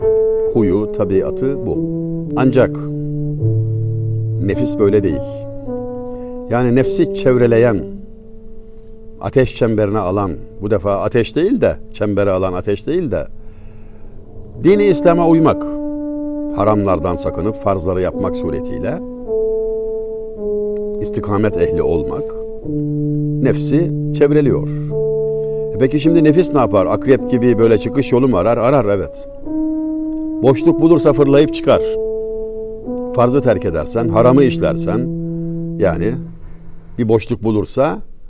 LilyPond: \new Staff \with { instrumentName = "tuba" } { \time 4/4 \tempo 4 = 53 a8 gis8 fis8 e8 d4 a,4 | d'8 cis'8 b4 g4 a4~ | a1~ | a4 d'2 cis'4 |
b4 a4 gis4 a4 | d2 a4 d'4 | b4 cis'4 dis'4 e'4 | a4 b4 e2 | }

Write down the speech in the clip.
huyu, tabiatı bu. Ancak nefis böyle değil. Yani nefsi çevreleyen, ateş çemberine alan, bu defa ateş değil de, çembere alan ateş değil de, dini İslam'a uymak, haramlardan sakınıp farzları yapmak suretiyle, istikamet ehli olmak, nefsi çevreliyor. E peki şimdi nefis ne yapar? Akrep gibi böyle çıkış yolu mu arar? Arar evet. Boşluk bulursa fırlayıp çıkar. Farzı terk edersen, haramı işlersen, yani bir boşluk bulursa